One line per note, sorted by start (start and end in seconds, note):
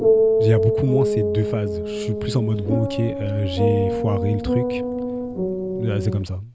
0.00 0.85 A3
0.85 2.65 G#3
2.68 3.57 C#4
3.57 4.46 A#3
4.46 5.35 B3
5.36 6.22 F#3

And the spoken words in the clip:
moins ces deux phases. Je suis plus en mode bon, ok, j'ai foiré le truc. C'est comme ça.